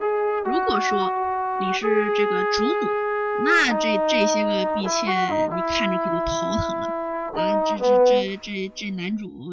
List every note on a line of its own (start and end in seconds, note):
0.00 0.45 G#4
0.45 1.82 F#4
1.82 3.65 G#4
3.69 4.83 D#4
4.84 5.06 E4
5.06 5.29 F#4
5.29 5.50 D#4
5.50 7.33 E4
7.35 7.79 D#4
7.79 8.25 B3